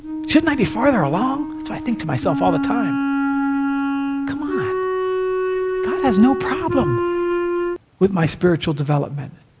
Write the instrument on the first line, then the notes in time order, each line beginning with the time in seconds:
clarinet
0.00 D#4
2.21 C#4
4.47 F#4
6.67 F4